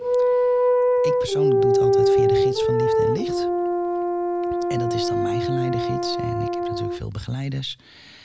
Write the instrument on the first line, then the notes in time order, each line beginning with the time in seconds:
horn
0.00 B4
1.27 G4
2.54 A4
3.18 F4